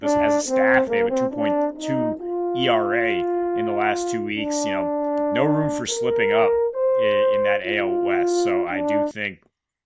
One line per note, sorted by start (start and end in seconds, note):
0.02 0.45 D4
0.46 0.87 C4
0.87 1.08 A#3
1.08 1.30 C4
1.31 1.74 D4
1.75 2.18 D#4
2.18 4.35 F4
4.35 5.87 D4
5.88 6.73 A#4
6.73 7.60 C5
7.64 8.70 F4
8.70 9.11 D4